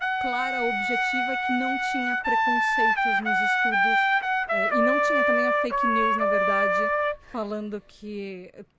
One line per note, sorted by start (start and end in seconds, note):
0.00 2.23 F#5
2.24 2.96 A5
2.96 3.21 G5
3.24 3.72 F#5
3.72 4.21 G5
4.22 4.47 F#5
4.48 4.70 E5
4.70 5.69 D5
5.70 6.19 C#5
6.19 7.18 D5